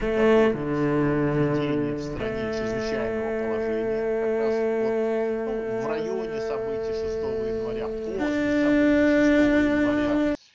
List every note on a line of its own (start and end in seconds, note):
0.00 0.54 A3
0.54 2.17 D3
2.19 8.18 A3
8.18 10.35 D4